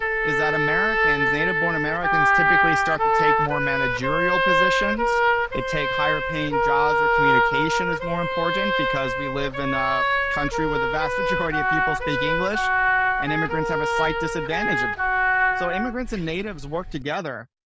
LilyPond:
\new Staff \with { instrumentName = "oboe" } { \time 4/4 \tempo 4 = 120 a'1 | g'2 a'4 b'4 | c''2 ais'4 c''4~ | c''4 ais'2. |
c''2. cis''4~ | cis''4 ais'4 b'4 fis'4 | b'4 fis'4. gis'8 ais'4~ | ais'4 gis'4 fis'2 | }